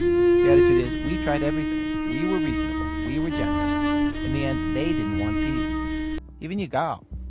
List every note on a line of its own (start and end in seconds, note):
0.00 0.82 F4
0.84 3.30 D#4
3.30 4.12 D4
4.14 6.18 D#4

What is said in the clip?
The attitude is, we tried everything. We were reasonable. We were generous. In the end, they didn't want peace. Even Yigal